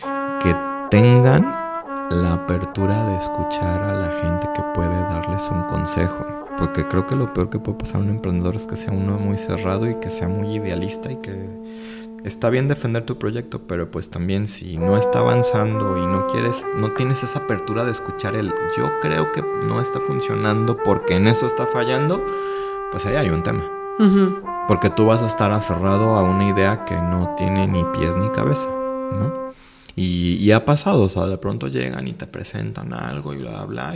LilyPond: \new Staff \with { instrumentName = "trombone" } { \time 4/4 \tempo 4 = 65 cis'4 b8 e'8 cis'4 d'4~ | d'2. cis'4 | a1~ | a1 |
b4 c'4 g'2 | a'4 g'4. a'16 ais'16 a'4 | g'2~ g'8 f'8 e'4 | f'4 e'8 d'8 c'2 | }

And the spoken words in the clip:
que tengan la apertura de escuchar a la gente que puede darles un consejo. Porque creo que lo peor que puede pasar a un emprendedor es que sea uno muy cerrado y que sea muy idealista y que está bien defender tu proyecto, pero pues también si no está avanzando y no quieres, no tienes esa apertura de escuchar el yo creo que no está funcionando porque en eso está fallando, pues ahí hay un tema. Porque tú vas a estar aferrado a una idea que no tiene ni pies ni cabeza, ¿no? Y, ha pasado, o sea, de pronto llegan y te presentan algo y bla, bla,